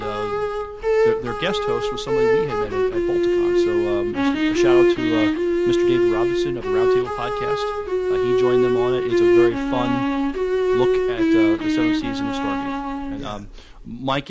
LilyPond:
\new Staff \with { instrumentName = "viola" } { \time 4/4 \tempo 4 = 145 gis'2 a'4 gis'4~ | gis'4 a'4 gis'8 fis'8 f'4~ | f'2 cis'8 dis'8 f'4 | dis'4 f'2. |
fis'4 gis'2 fis'4~ | fis'2 f'4 cis'4~ | cis'4 fis'2 e'4 | dis'4 cis'2. | }